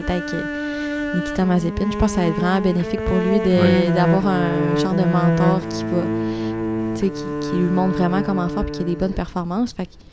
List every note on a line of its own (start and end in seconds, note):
0.00 1.40 D4
1.40 2.79 G#3
2.81 3.51 A3
3.52 3.85 F#3
3.85 4.20 E3
4.21 4.89 D3
4.89 5.59 E3
5.60 7.00 A2
7.02 9.11 D3